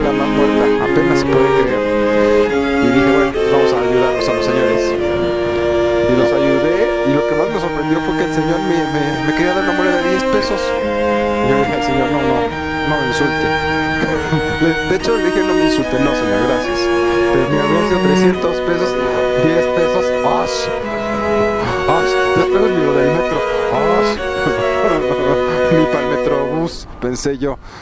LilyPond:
<<
  \new Staff \with { instrumentName = "violin" } { \time 4/4 \tempo 4 = 72 gis'4. ais'8 c''4 f''4 | dis''2 d''2~ | d''4 g''2.~ | g''4 f''2 g''4~ |
g''4 fis''4 ais''4 gis''4~ | gis''4 ais''4 dis''2~ | dis''4 e''4 fis''4 dis''4~ | dis''8 e''8 fis''8 e''8 dis''2 | }
  \new Staff \with { instrumentName = "violin" } { \time 4/4 dis'4 f'8 g'8 gis'4. g'8 | a'8 ais'8 c''4 ais'2~ | ais'1 | c''2 ais'2~ |
ais'2 dis''2 | cis''2 b'2~ | b'2 cis''4 b'4~ | b'4 cis''4 b'2 | }
  \new Staff \with { instrumentName = "viola" } { \time 4/4 c'4 cis'4 dis'4 cis'4 | fis'4 f'2.~ | f'4 dis'2.~ | dis'2 d'4 dis'4~ |
dis'2 fis'4 dis'4 | f'4 fis'2.~ | fis'4 gis'4 fis'2 | gis'4 fis'2. | }
  \new Staff \with { instrumentName = "cello" } { \time 4/4 gis4 cis4 gis4 cis'4 | c'8 ais8 a4 ais2~ | ais4 dis2 dis'8 d'8 | c'8 ais8 gis4 ais4 dis4~ |
dis2 dis'4 b4 | ais4 gis8 fis8 b2~ | b8 ais8 gis4 ais4 b4 | ais8 gis8 ais4 b2 | }
>>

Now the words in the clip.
la más muerta, apenas se puede creer. Y dije, bueno, pues vamos a ayudarlos a los señores. Y los ayudé y lo que más me sorprendió fue que el señor me, me- me quería dar una moneda de 10 pesos. Yo le dije, ay señor, no, no, no me insulte. De hecho le dije, no me insulte, no señor, gracias. Pero mira, hubieran sido 300 pesos, 10 pesos, ¡ash! ¡ash! 10 pesos ni lo del metro, ¡ash! ni para el metrobús, pensé yo.